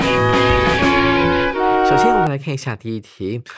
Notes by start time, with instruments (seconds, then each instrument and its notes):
0.00 bassoon B3, clarinet F#4, oboe D#5, flute G#5
0.76 bassoon C#4, clarinet F4, oboe C#5
1.16 oboe B4
1.50 bassoon D#4, clarinet F#4, oboe A#4
1.57 flute F#5